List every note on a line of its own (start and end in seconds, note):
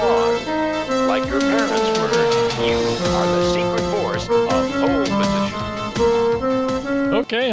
0.00 0.39 A#3
0.46 0.87 D#4
0.87 1.27 C4
1.27 1.68 C#4
1.68 2.09 A3
2.09 2.51 A#3
2.56 2.98 A#2
2.98 4.26 F3
4.27 4.48 A#3
4.48 4.69 C4
4.69 5.08 C#4
5.08 5.50 G3
5.50 5.92 G#3
5.97 6.39 A#3
6.39 6.81 C4
6.83 7.24 C#4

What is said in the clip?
on, like your parents were, you are the secret force of pole position. Okay,